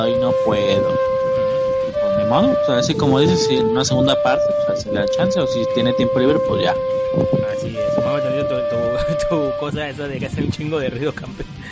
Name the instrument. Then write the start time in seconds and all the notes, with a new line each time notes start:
horn
0.00 C5
1.93 D5
2.90 A4
3.87 D5
4.86 C5
7.74 D5